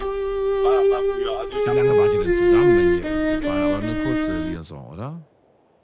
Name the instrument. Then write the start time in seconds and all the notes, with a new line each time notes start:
viola
0.00 G4
1.52 G#4
2.24 F4
3.03 D#4
3.42 D4
3.81 D#4